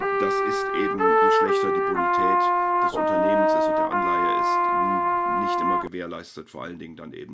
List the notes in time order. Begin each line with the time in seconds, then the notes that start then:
0.00 G4
0.99 A4
1.47 G4
1.95 F4
2.96 D#4
3.91 F4